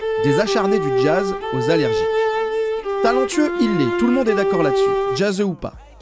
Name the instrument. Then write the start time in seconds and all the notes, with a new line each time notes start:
violin
0.00 A4
0.45 G4
1.40 A4
2.83 G4
3.32 F4
4.25 G4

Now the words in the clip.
des acharnés du jazz aux allergiques. Talentueux, il l'est, tout le monde est d'accord là-dessus, jazzeux ou pas.